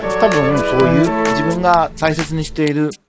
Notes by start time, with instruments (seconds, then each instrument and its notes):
0.00 double bass F#3, cello A4, oboe C#5, flute D5
0.53 double bass G#3, cello E4, oboe B4
0.81 double bass E3
1.05 double bass A3, oboe A4, flute C#5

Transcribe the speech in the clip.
多分そういう自分が大切にしている